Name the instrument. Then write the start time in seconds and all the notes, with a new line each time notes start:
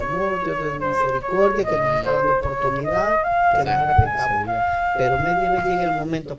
flute
0.00 C#5
0.80 C5
1.21 C#5
1.63 D#5
2.04 C5
2.41 C#5
2.83 D#5
3.23 F5
3.64 F#5
4.05 G#5
4.46 F5